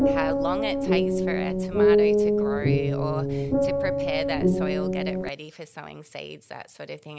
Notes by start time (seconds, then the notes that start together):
0.00 C#4
0.86 F#3
1.74 G#3
2.64 C#3
3.51 C#4
4.41 F#3